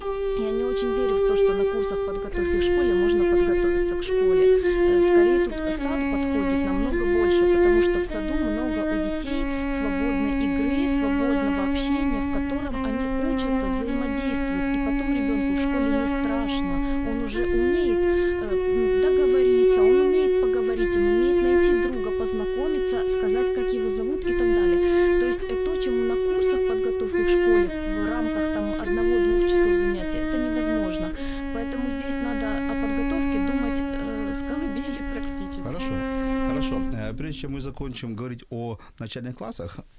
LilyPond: \new Staff \with { instrumentName = "viola" } { \time 4/4 \tempo 4 = 52 g'2 f'4. fis'8 | f'8. dis'16 cis'4 f'4 dis'4 | cis'2. c'4 | cis'2. f'4 |
fis'2 f'4 fis'4~ | fis'4 f'4 fis'4. f'8 | dis'4 f'4 dis'4 cis'4~ | cis'2. c'4 | }